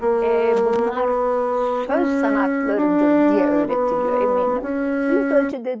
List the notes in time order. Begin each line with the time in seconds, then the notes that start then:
0.00 A#3
0.93 B3
1.87 C#4
2.76 D4
3.68 B3
4.62 C#4